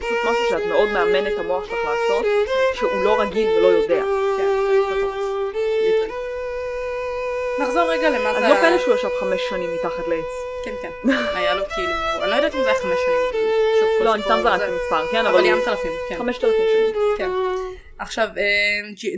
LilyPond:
\new Staff \with { instrumentName = "violin" } { \time 4/4 \tempo 4 = 108 ais'4 gis'2 ais'4 | gis'8 c''8 b'4 a'4 g'4~ | g'2 a'4 b'4~ | b'1~ |
b'1 | d''4 e''4 d''8 c''8 b'4 | a'4. d''8 b'2~ | b'4. a'4 gis'8 fis'4 | }